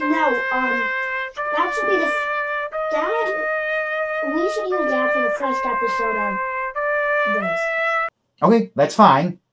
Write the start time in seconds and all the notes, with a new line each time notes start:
0.00 C5
1.36 D5
2.72 D#5
4.70 D5
5.41 C5
6.74 D5
7.41 E5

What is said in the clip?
No, um, that should be the f- that. We should use that for the first episode of this. Okay, that's fine.